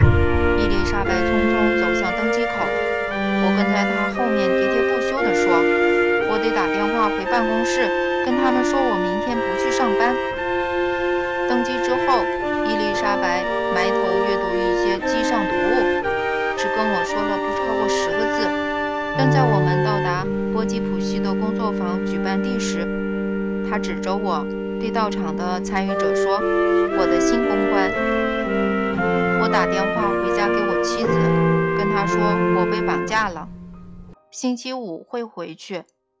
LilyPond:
<<
  \new Staff \with { instrumentName = "trumpet" } { \time 4/4 \tempo 4 = 58 ais'4 f''2 g''8 f''8 | dis''4 f''4 g''4 a''4 | ais''2 a''2~ | a''4 ais''4. a''4 g''8 |
a''8 ais''4 a''2 g''8~ | g''1~ | g''4 d''4 e''2 | f''8 dis''8 d''4 c''2 | }
  \new Staff \with { instrumentName = "clarinet" } { \time 4/4 f'4 c''4 d''2 | c''4 ais'2 c''4 | d''4 c''2. | d''2~ d''8 c''4 ais'8 |
c''8 d''2~ d''8 c''8 ais'8~ | ais'1~ | ais'4. a'8 g'4 c''8 ais'8 | a'4 f'4 g'4 f'4 | }
  \new Staff \with { instrumentName = "viola" } { \time 4/4 d'4 f'4 ais'4 b'4 | g'4 f'4 dis'4 f'4~ | f'4 g'4 f'2~ | f'4 g'4 f'8 dis'8 f'8 g'8~ |
g'2~ g'8 fis'4 d'8~ | d'1~ | d'4 g'8 f'8 e'8 d'8 c'4~ | c'4 ais2 a4 | }
  \new Staff \with { instrumentName = "double bass" } { \time 4/4 ais4 a4 ais8 gis8 g4 | c'4 d'4 dis'2 | d'4 e'4 f'4. e'8 | d'8 c'8 ais4. c'8 d'8 dis'8~ |
dis'8 d'8 c'8 d'4 d4 g8~ | g1~ | g2 c'8 ais8 a8 g8 | f4 ais4 e4 f4 | }
>>